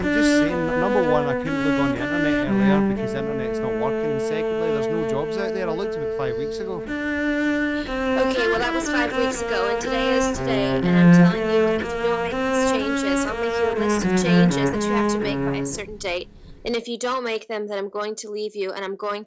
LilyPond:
\new Staff \with { instrumentName = "cello" } { \time 4/4 \tempo 4 = 122 d'4 b2 cis'4 | d'4 g4 a2~ | a1~ | a2 d'2 |
c'4 f'8 e'8 d'8 c'8 ais4 | c'4 c4 f4 a4 | ais4 c'4 cis'4 ais4 | gis8 fis8 f8 cis8 gis4 cis4 | }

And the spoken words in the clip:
I'm just saying, number one, I couldn't look on the internet earlier because the internet's not working. And secondly, there's no jobs out there. I looked about five weeks ago. Okay, well, that was five weeks ago, and today is today. And I'm telling you, if you don't make these changes, I'll make you a list of changes that you have to make by a certain date. And if you don't make them, then I'm going to leave you, and I'm going